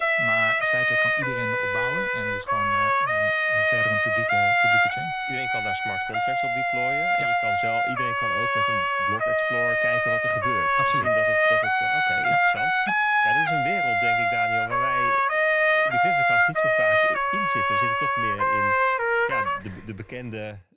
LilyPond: \new Staff \with { instrumentName = "trumpet" } { \time 4/4 \tempo 4 = 98 e''4 dis''4 b'2 | cis''4 dis''2 f''4 | fis''2 f''2~ | f''4 cis''2 dis''4~ |
dis''4 cis''4 dis''4 fis''4 | f''8 fis''8 gis''4 f''2 | cis''4 dis''4 f''4 dis''4 | cis''2 c''4 ais'8 c''16 cis''16 | }